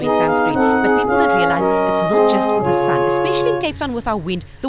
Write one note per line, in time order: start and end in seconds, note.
0.00 0.52 B3
0.00 1.06 D#4
0.00 0.52 G#4
0.00 0.26 D#5
0.26 0.52 F5
0.53 1.05 C4
0.53 0.80 A4
0.53 1.06 F#5
0.80 1.55 G#4
1.06 2.11 C#4
1.06 1.58 C#4
1.06 1.58 F5
1.55 2.08 F#3
1.55 2.07 A#4
1.55 2.61 D#5
2.07 2.60 G#3
2.07 2.61 C4
2.07 3.64 G#4
2.61 3.65 C#3
2.61 3.65 F4
2.61 3.66 C#5